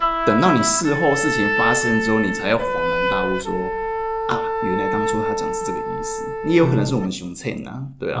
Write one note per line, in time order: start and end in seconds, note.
0.00 0.83 E4
0.83 2.54 A4
2.59 3.44 B4
3.44 7.08 A4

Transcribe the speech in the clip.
等到你事后事情发生之后，你才要恍然大悟说。啊，原来当初他讲是这个意思，你也有可能是我们熊称呐，对啊。